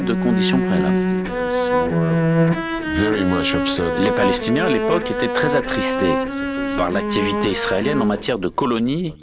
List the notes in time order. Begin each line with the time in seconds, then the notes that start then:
0.00 F#3
1.28 B3
1.90 E3
2.54 E4
2.82 D#4
3.15 C#4
3.78 B3
4.39 A3
5.01 B3
5.64 C4
6.27 C#4
6.90 G#3
7.49 A#3
7.82 G#3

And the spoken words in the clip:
de conditions préalables. Les Palestiniens à l'époque étaient très attristés par l'activité israélienne en matière de colonies